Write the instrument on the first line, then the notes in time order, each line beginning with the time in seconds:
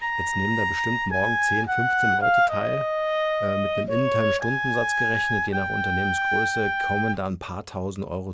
clarinet
0.00 A#5
1.10 G#5
1.66 F#5
2.21 F5
2.48 D#5
3.87 C#5
4.40 G#5
5.51 G5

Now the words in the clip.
Jetzt nehmen da bestimmt morgen 10, 15 Leute teil. Äh, mit einem internen Stundensatz gerechnet, je nach Unternehmensgröße, kommen da ein paar tausend Euro